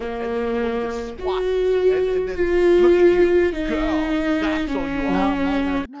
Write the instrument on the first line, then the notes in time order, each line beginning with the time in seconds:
viola
0.00 A#3
1.18 F#4
2.35 F4
3.52 D#4
4.67 C#4